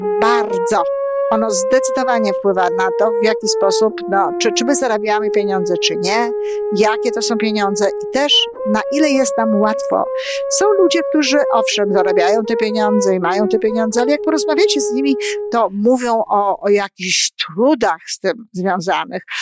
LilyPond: \new Staff \with { instrumentName = "horn" } { \time 4/4 \tempo 4 = 123 gis'4 ais'8 cis''4. c''4~ | c''4 ais'2 a'4 | f'2 gis'2~ | gis'1~ |
gis'4 ais'8 c''8 cis''2~ | cis''8 c''8 cis''2 c''4 | gis'4. ais'8 b'4 fis'4 | b'8 a'8 gis'2. | }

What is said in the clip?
Bardzo ono zdecydowanie wpływa na to, w jaki sposób, no, czy, czy my zarabiamy pieniądze, czy nie, jakie to są pieniądze i też na ile jest nam łatwo. Są ludzie, którzy owszem, zarabiają te pieniądze i mają te pieniądze, ale jak porozmawiacie z nimi, to mówią o, o jakichś trudach z tym związanych,